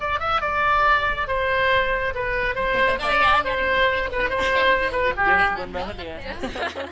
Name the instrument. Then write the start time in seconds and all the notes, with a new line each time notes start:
oboe
0.00 D5
0.19 E5
0.41 D5
1.27 C5
2.14 B4
2.55 C5
3.01 D5
3.44 C5
4.12 B4
4.29 C5
4.91 B4
5.16 G4